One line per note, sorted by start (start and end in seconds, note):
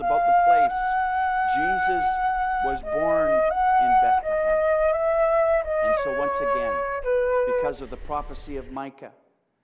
0.00 0.67 F5
0.67 2.79 F#5
2.83 3.50 D#5
3.50 4.20 F#5
4.22 4.92 D#5
4.92 5.63 E5
5.64 5.97 D#5
5.97 7.03 C#5
7.03 7.74 B4